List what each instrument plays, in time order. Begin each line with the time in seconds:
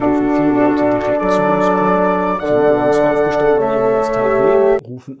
0.00 bassoon D4, horn D4 F#4, flute A4
1.17 bassoon F#3, horn A4, flute D5
2.39 bassoon D3, horn A4 D5, flute F#5
3.57 bassoon A3, horn C#5, flute E5
4.21 horn G4